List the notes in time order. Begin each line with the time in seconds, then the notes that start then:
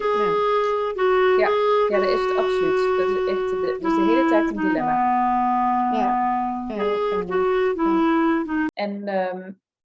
0.00 G#4
0.95 F#4
1.43 G#4
1.90 F#4
3.81 E4
4.54 D#4
4.77 B3
6.76 G#4
7.28 F#4
7.75 E4
8.45 D#4